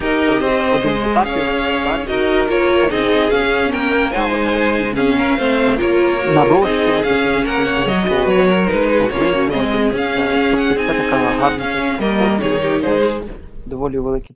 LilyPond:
<<
  \new Staff \with { instrumentName = "violin" } { \time 4/4 \tempo 4 = 145 dis''2. f''4~ | f''4 dis''4 cis''4 dis''4 | f''4 g''4 gis''2 | f''2 cis''2 |
dis''4 f''4 fis''4 dis''4 | cis''4 b'4 cis''4 dis''4 | f''4. fis''8 gis''4. fis''8 | f''4 dis''4 cis''4 c''4 | }
  \new Staff \with { instrumentName = "violin" } { \time 4/4 ais'4 c''2 cis''4~ | cis''4 ais'2 gis'4~ | gis'4 ais'4 c''2 | gis'8 ais'8 c''4 ais'2 |
gis'2 ais'8 cis''4 b'8~ | b'8 ais'4 gis'16 fis'16 f'8 cis'8 gis'4~ | gis'1~ | gis'4 ais'4 gis'8 g'8 gis'4 | }
  \new Staff \with { instrumentName = "viola" } { \time 4/4 g'2 gis'2~ | gis'4 fis'4 f'4 dis'4 | cis'2 dis'2 | cis'4 c'4 f'4 fis'8 f'8 |
dis'4 cis'2 fis'4~ | fis'4 dis'4 cis'8 fis'8 c'4 | cis'2 dis'2 | cis'4 ais4 dis'2 | }
  \new Staff \with { instrumentName = "cello" } { \time 4/4 dis'4 c'4 gis4 cis'4~ | cis'4 dis'4 ais4 c'4 | cis'4 ais4 gis2 | cis'4 a4 ais2 |
c'4 cis'4 ais4 fis8 b8 | fis4 gis4 ais4 gis4 | cis'2 c'2 | cis'4 g4 dis4 gis4 | }
>>